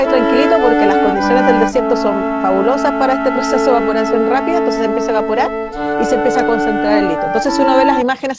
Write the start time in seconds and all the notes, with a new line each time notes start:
0.00 C#4 E4 A4 E5
0.58 D4 F#5
0.89 C#4
1.13 D4 B4 G5
1.20 G3
1.71 A3 C#4 A4 E5
5.71 D3 D4 F#5
6.87 D4
7.17 G5
7.42 C#4 E4 A5